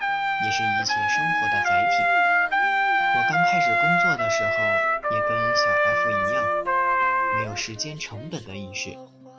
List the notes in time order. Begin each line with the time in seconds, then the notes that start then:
0.00 G5
0.88 G#5
1.64 F5
2.51 G5
3.32 F5
4.17 E5
5.03 D5
6.65 C5